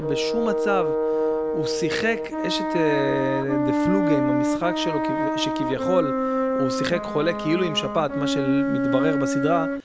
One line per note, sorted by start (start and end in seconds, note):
0.00 2.30 D#3
2.30 3.45 D#4
3.47 4.59 D4
4.59 5.75 D#4
5.77 6.90 C4
6.90 8.06 G#3
8.07 9.80 C#4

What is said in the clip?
בשום מצב. הוא שיחק, יש את דה uh, פלו גיים, המשחק שלו, שכביכול הוא שיחק חולה כאילו עם שפעת, מה שמתברר בסדרה,